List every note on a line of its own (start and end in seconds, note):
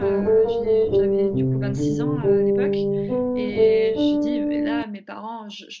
0.00 0.21 G3
0.24 0.45 A3
0.45 0.64 A#3
0.64 0.86 A3
0.90 1.33 G3
1.33 1.76 C3
1.76 2.21 D3
2.22 3.09 G3
3.09 3.53 B3
3.56 3.95 A3
3.95 4.82 D4